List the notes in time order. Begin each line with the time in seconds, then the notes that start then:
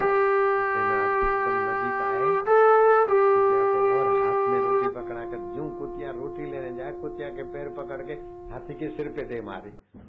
0.00 G4
2.45 A4
3.08 G4
4.91 F4